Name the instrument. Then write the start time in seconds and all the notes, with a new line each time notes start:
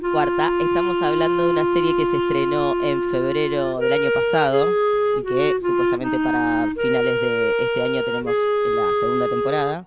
clarinet
0.00 F4
3.77 A#4
4.49 G#4
5.22 F#4
5.60 F4
6.00 D#4
6.75 A#4
8.24 G#4